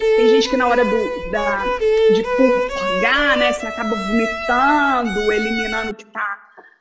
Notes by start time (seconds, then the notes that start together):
0.00 A4
0.44 B4
1.34 C#5
1.59 B4
1.79 A4
2.24 B4
2.69 C#5
3.14 D5
3.59 E5
5.04 F#5